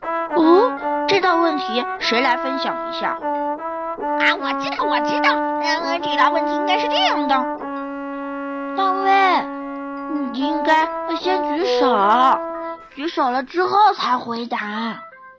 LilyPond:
\new Staff \with { instrumentName = "trombone" } { \time 4/4 \tempo 4 = 150 e'8. d'16 cis'4 d'4 fis'4~ | fis'4 e'2. | d'4 e'4 d'4 cis'4 | d'2~ d'8 cis'8 d'4~ |
d'2. cis'4~ | cis'1~ | cis'2 d'4 e'4 | d'4 b4 e'2 | }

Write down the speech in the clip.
哦，这道问题谁来分享一下？啊，我知道，我知道，嗯，这道问题应该是这样的，大卫。你应该先举手，举手了之后才回答。